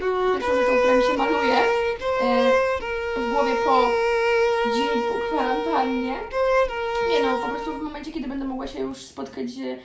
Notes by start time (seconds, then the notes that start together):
0.00 F#4
0.40 B4
1.16 A#4
2.00 C5
2.80 A#4
6.31 C5
6.68 A#4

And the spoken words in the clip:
pierwszą rzeczą, która mi się maluje e, w głowie po dzień po kwarantannie, nie no, po prostu w momencie, kiedy będę mogła się już spotkać